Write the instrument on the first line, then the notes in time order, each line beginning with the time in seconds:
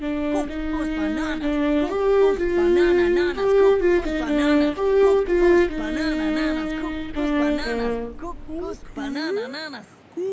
viola
0.00 D4
0.49 D#4
1.41 D4
1.89 G4
2.37 F4
3.35 G4
3.80 F4
4.04 D#4
4.26 D4
4.76 G4
5.27 F4
5.69 D#4
7.15 D4
7.65 A#3